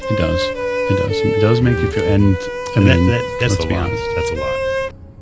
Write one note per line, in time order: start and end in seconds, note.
0.00 0.54 C5
0.54 1.08 B4
1.08 1.62 A4
1.65 1.92 G4
1.92 2.18 A4
2.18 3.82 B4
3.82 4.35 A#4
4.35 4.89 C5